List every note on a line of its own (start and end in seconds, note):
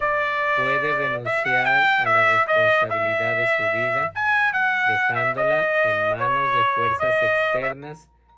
0.00 1.22 D5
1.25 1.45 E5
1.45 1.65 F#5
1.65 2.05 G5
2.05 2.46 E5
2.47 2.88 D#5
2.89 4.12 E5
4.14 4.53 G#5
4.53 5.14 F#5
5.14 5.35 E5
5.36 6.18 D#5
6.18 6.99 C#5
6.99 7.61 D#5
7.62 7.72 E5